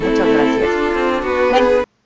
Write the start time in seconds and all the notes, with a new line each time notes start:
0.00 A3 C4 E4 A4
0.61 D4 F4
0.94 C4
1.22 B3 F#4 B4
1.54 G#4